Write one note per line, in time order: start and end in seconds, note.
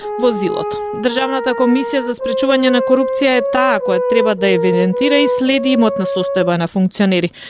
0.00 1.07 G#4
1.07 2.16 A#4
2.19 3.28 C5
3.29 3.79 C#5
3.79 4.34 B4
4.37 4.88 A#4
4.88 5.43 B4
5.44 6.53 C#5